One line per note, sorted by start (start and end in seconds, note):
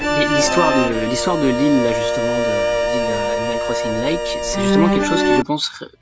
0.00 0.44 D4
0.00 4.52 F4
0.00 0.48 D5
0.00 0.90 A5
0.44 0.89 C4
0.44 0.93 D#5
0.92 4.53 A#3
0.92 5.42 D5
0.92 4.98 A#5
4.52 4.98 G3
4.52 5.08 G4
4.98 5.42 D4
4.98 5.42 A5
5.09 5.42 F#4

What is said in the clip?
L'histoire de l'histoire de l'île là justement de l'île euh, Animal Crossing Lake, c'est justement quelque chose qui je pense